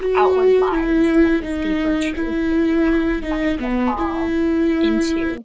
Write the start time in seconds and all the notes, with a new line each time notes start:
0.00 F#4
0.71 E4
1.42 D#4
2.15 E4
3.22 D#4
3.58 B3
3.98 E4